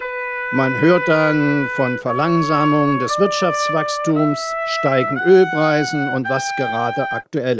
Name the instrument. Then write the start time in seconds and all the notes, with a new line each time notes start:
trumpet
0.00 B4
2.06 C#5
3.08 D5
4.15 E5
5.15 F#5
6.23 G5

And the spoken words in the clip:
Man hört dann von Verlangsamung des Wirtschaftswachstums, steigen Ölpreisen und was gerade aktuell